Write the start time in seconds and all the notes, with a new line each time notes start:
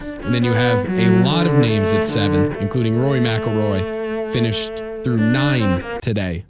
0.00 D4
0.22 C#4
0.42 B3
0.87 F#3
1.29 D3
1.68 A3
2.09 D3
2.54 A3
5.18 D4
5.59 C4
5.80 A#3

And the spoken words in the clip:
And then you have a lot of names at seven, including Rory McIlroy, finished through nine today.